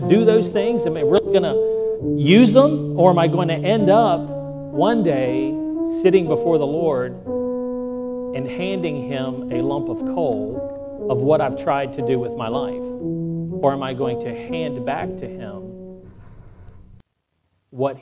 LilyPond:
\new Staff \with { instrumentName = "tuba" } { \time 4/4 \tempo 4 = 120 f4 ais4 a8 g8 a4 | d2.~ d8 d'8~ | d'8 cis'4 d'4 dis'4 e'8~ | e'8 ais4 fis4 b4.~ |
b2. e'4 | c'4 cis'4 gis4 cis'4 | ais4 b4 e4 fis4 | ais4 b4 fis2 | }